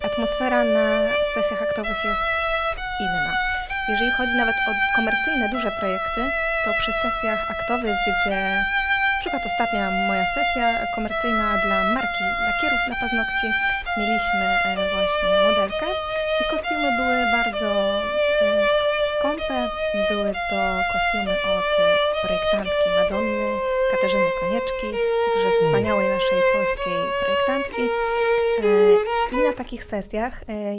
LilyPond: \new Staff \with { instrumentName = "violin" } { \time 4/4 \tempo 4 = 65 d''2 e''4 fis''4 | g''2 e''2~ | e''8 f''8 g''4 f''2 | e''4 f''4 g''4 f''4 |
d''4 dis''4 f''4 d''4~ | d''4 dis''4 f''4 d''4 | dis''8 d''8 c''2 ais'4 | c''4 cis''4 ais'4 gis'8 ais'16 b'16 | }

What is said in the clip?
atmosfera na sesjach aktowych jest inna. Jeżeli chodzi nawet o komercyjne, duże projekty, to przy sesjach aktowych, gdzie na przykład ostatnia moja sesja komercyjna dla marki lakierów dla paznokci, mieliśmy e, właśnie modelkę i kostiumy były bardzo e, skąpe. Były to kostiumy od e, projektantki Madonny, Katarzyny Konieczki, także wspaniałej naszej polskiej projektantki. E, I na takich sesjach, e,